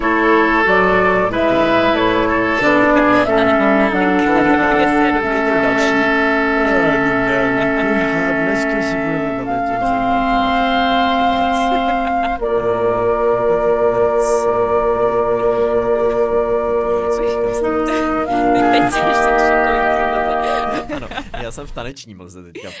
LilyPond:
<<
  \new Staff \with { instrumentName = "flute" } { \time 4/4 \tempo 4 = 92 cis''4 d''4 e''4 cis''4 | d''4 e''4 fis''2 | e''1~ | e''2~ e''8 f''4.~ |
f''2. d''4~ | d''1~ | d''2. dis''4 | f''4 dis''2. | }
  \new Staff \with { instrumentName = "oboe" } { \time 4/4 a'2 b'4. a'8~ | a'8 gis'8 a'2.~ | a'1~ | a'2. c''4~ |
c''2. ais'4~ | ais'1~ | ais'1~ | ais'8 gis'8 g'2. | }
  \new Staff \with { instrumentName = "clarinet" } { \time 4/4 e'4 fis'4 e'2 | d'4 cis'4 d'2 | cis'1~ | cis'2. c'4~ |
c'2. f'4~ | f'1~ | f'2. dis'4 | d'4 ais2. | }
  \new Staff \with { instrumentName = "bassoon" } { \time 4/4 a4 fis4 gis4 a4 | b4 a8 g8 fis8 e8 d4 | a1~ | a1~ |
a2. ais4~ | ais1~ | ais1 | ais,4 dis2. | }
>>